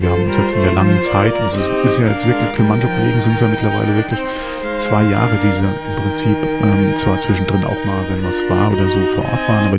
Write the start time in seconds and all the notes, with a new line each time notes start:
0.00 F3 F4 A4 C5
0.26 G3 A#4
0.51 A3 C5
0.77 F3
1.01 A#3 D5
1.28 A#4
1.51 C4 D#4 G4 D#5
2.04 A#3 D4 A#4 F5
2.30 G#3
2.53 G3 D#4 G5
2.85 F3
3.09 D#3
3.58 D#4
3.85 D4
4.10 C4 C5
4.37 A#3
4.61 G#3 F5
5.11 A#3 D4 A#4
5.62 D#3 D#4 G5
7.67 D#4
8.20 D4 F4 A#5
8.70 D#4 F#4 D#5
9.22 C4 D#4 G#5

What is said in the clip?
Wir haben uns jetzt in der langen Zeit, und es ist, ist ja jetzt wirklich, für manche Kollegen sind es ja mittlerweile wirklich zwei Jahre, die sie im Prinzip ähm, zwar zwischendrin auch mal, wenn was war oder so vor Ort waren, aber